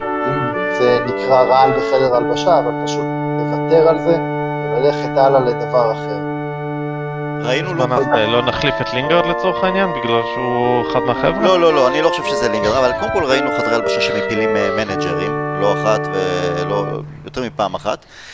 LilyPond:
<<
  \new Staff \with { instrumentName = "trumpet" } { \time 4/4 \tempo 4 = 113 a'4 d''4 e''2 | fis''1~ | fis''1~ | fis''2. a''4~ |
a''2 ais''2~ | ais''2 a''4 ais''4 | a''8 g''8 f''4 e''2 | d''1 | }
  \new Staff \with { instrumentName = "horn" } { \time 4/4 fis'4 a'4 b'4 a'4~ | a'1~ | a'1~ | a'2. d''4 |
e''4 d''2. | ais'4 e''4 c''4 d''4 | e''4 d''2 cis''4 | a'1 | }
  \new Staff \with { instrumentName = "trombone" } { \time 4/4 d'2. cis'4 | d'1~ | d'1~ | d'2. fis'8 f'8 |
e'4 f'2. | g'2 f'2 | e'4 a'4 ais'4 a'8 g'8 | fis'1 | }
  \new Staff \with { instrumentName = "tuba" } { \time 4/4 d'4 fis4 g4 a4 | d1~ | d1~ | d2. d'4 |
cis'4 ais2. | dis'8 d'8 c'4 f'4 gis4 | cis'4 d'4 g4 a4 | d1 | }
>>